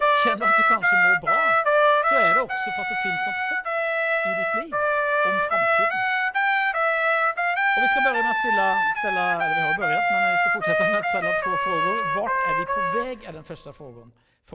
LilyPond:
\new Staff \with { instrumentName = "trumpet" } { \time 4/4 \tempo 4 = 147 d''4 e''4 f''4 e''4 | d''4 e''4 fis''2~ | fis''4 e''2~ e''8 d''8~ | d''4. e''4 fis''4 g''8~ |
g''8 e''4. f''8 g''4. | a''2 gis''4 g''4 | f''2 dis''4 f''8 dis''8 | cis''2 c''4 cis''4 | }